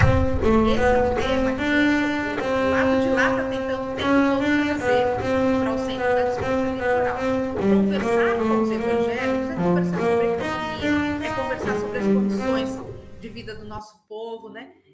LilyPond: \new Staff \with { instrumentName = "double bass" } { \time 4/4 \tempo 4 = 150 c'4 a4 b4 c'4 | d'2 c'2~ | c'2 cis'4 d'4 | b4 c'2 b4 |
c'4 b4 c'4 g4 | ais4 a4 ais4 c'4 | f4 ais4 dis'4 d'4 | dis'4 gis4 g4 c'4 | }